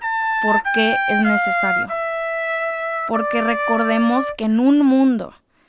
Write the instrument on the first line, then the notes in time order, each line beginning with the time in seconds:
trumpet
0.00 A5
0.64 G5
1.24 F5
1.88 E5
3.13 D5